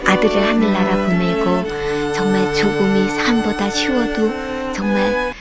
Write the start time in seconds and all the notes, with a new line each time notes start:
0.00 B3 D4 F#4 D5
0.27 A3
0.56 G3 B4 E5
1.10 A3 C#4 A4
1.64 D3 D4 F#5
3.71 D4
4.25 C4
4.78 B3 B4 G#5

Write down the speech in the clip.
아들을 하늘나라 보내고 정말 죽음이 삶보다 쉬워도 정말